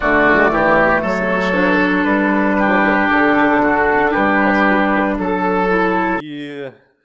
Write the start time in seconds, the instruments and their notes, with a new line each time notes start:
0.00 bassoon D3, clarinet A3, oboe F#4, flute D5
0.51 bassoon E3, oboe G4
1.01 bassoon F#3, oboe A4, flute C#5
1.53 clarinet D4
2.03 bassoon G3, flute B4
2.58 oboe G4
3.11 bassoon D3, flute A4
3.62 oboe F#4
4.11 bassoon G3, oboe G4, flute B4
5.18 bassoon F#3, flute A4, oboe A4
5.68 clarinet E4